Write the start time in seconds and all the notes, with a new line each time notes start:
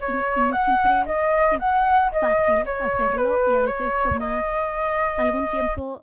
0.00 C#5
0.51 F#5
1.05 D#5
1.59 F#5
2.11 D#5
2.65 C#5
3.17 B4
3.66 C#5
4.19 D#5